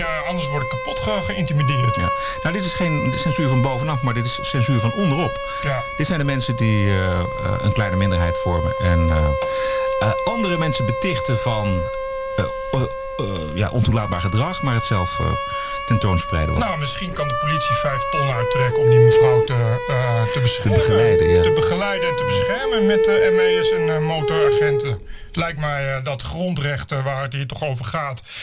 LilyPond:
\new Staff \with { instrumentName = "viola" } { \time 4/4 \tempo 4 = 77 c''2 cis''4 c''4~ | c''4 cis''2. | c''1~ | c''1~ |
c''2 cis''2~ | cis''2 d''4 cis''8 b'8 | a'4 b'4. a'4. | b'4 a'2 gis'4 | }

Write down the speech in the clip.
eh, anders word ik kapot ge- geïntimideerd. Ja. Nou, dit is geen censuur van bovenaf, maar dit is censuur van onderop. Ja. Dit zijn de mensen die een kleine minderheid vormen. En andere mensen betichten van eh, eh, eh, ja, ontoelaatbaar gedrag, maar het zelf eh, tentoonspreiden. Wat Nou, misschien kan de politie vijf ton uittrekken om die mevrouw te, eh, te beschermen. begeleiden, ja. Te begeleiden en te beschermen met de ME's en eh, motoragenten. Het lijkt mij eh, dat grondrechten, waar het hier toch over gaat,